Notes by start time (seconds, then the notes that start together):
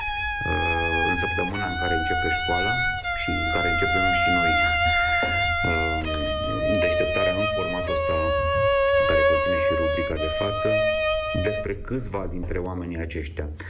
0.00 G#5
1.53 F#5
3.03 F5
6.04 D#5
7.87 C#5
10.16 D#5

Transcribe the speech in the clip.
uh, în săptămâna în care începe școala și în care începem și noi uh, deșteptarea în formatul ăsta care conține și rubrica de față. Despre câțiva dintre oamenii aceștia.